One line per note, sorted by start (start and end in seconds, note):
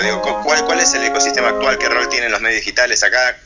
0.00 0.22 F#3
0.00 0.46 D#4
0.00 0.44 C5
0.00 0.47 G#5
0.23 0.45 G#3
0.44 0.67 A#3
0.44 1.34 C#4
0.44 0.88 A#4
0.44 0.91 F#5
0.67 0.88 C4
0.88 1.32 C#4
0.88 2.23 G#4
0.88 1.34 F5
1.34 1.76 G#3
1.34 1.76 C4
1.34 1.78 D#5
1.76 2.20 C#3
1.76 2.20 F4
1.76 2.22 C#5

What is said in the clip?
Digo, ¿cuál, ¿cuál es el ecosistema actual? ¿Qué rol tienen los medios digitales acá?